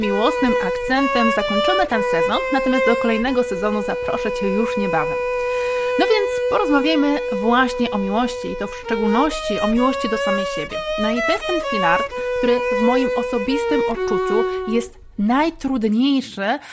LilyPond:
\new Staff \with { instrumentName = "violin" } { \time 4/4 \tempo 4 = 129 b'2 cis''4 d''4 | b'4 c''2 b'4~ | b'1~ | b'1~ |
b'2. ais'4 | dis''4 cis''2 dis''4 | e''8 dis''8 cis''4 b'2~ | b'4 ais'4 fis'2 | }